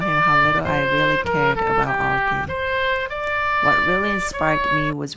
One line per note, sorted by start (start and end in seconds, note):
0.00 0.61 D5
0.64 1.24 C5
1.24 1.55 A#4
1.55 1.86 A4
1.86 2.47 G4
2.48 3.09 C5
3.09 4.31 D5
4.32 4.93 C#5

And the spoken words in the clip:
him how little I really cared about algae. What really inspired me was